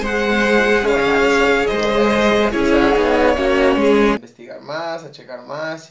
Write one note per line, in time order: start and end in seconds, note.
0.00 0.82 G#3
0.00 2.52 G#4
0.00 0.84 C5
0.00 0.87 F#5
0.82 1.65 C#4
0.82 1.68 C#5
0.82 1.66 F5
1.66 2.53 G#3
1.66 2.50 C5
1.66 2.49 D#5
2.50 2.95 C#4
2.50 2.93 E4
2.50 3.34 G#4
2.50 4.17 C#5
2.93 3.37 B3
2.93 3.34 D#4
3.36 3.76 A#3
3.36 4.17 C#4
3.36 3.78 F#4
3.76 4.17 G#3
3.76 4.17 G#4